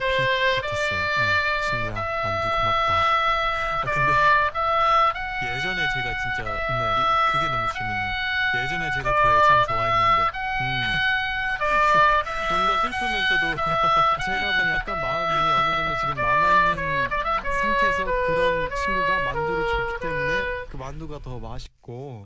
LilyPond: \new Staff \with { instrumentName = "oboe" } { \time 4/4 \tempo 4 = 93 c''4 d''2 e''4~ | e''2 d''4 e''4 | fis''2 e''2 | fis''2 d''4 e''4 |
fis''2 d''4 e''4 | fis''4 e''4 fis''4 e''4~ | e''4 d''4 cis''8 d''16 e''16 cis''4 | b'4 cis''4 ais'4 b'4 | }